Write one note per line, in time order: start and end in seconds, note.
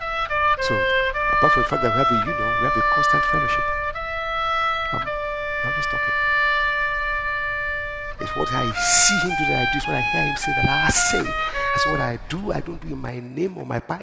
0.00 0.28 E5
0.29 0.57 D5
0.57 1.13 C5
1.13 1.69 D5
1.70 2.26 E5
2.26 3.94 D5
3.94 5.05 E5
5.05 8.14 D5
8.18 8.74 D#5
8.74 9.28 F5
9.28 9.83 G5
9.83 10.39 G#5
10.41 10.95 G5
10.95 11.23 F5
11.23 11.51 D#5
11.53 12.09 C#5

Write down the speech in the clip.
So apart from the fact that we have a union, we have a constant fellowship. Um, we're always talking. It's what I see him do that I do. It's what I hear him say that I say. That's what I do. I don't do in my name or my power.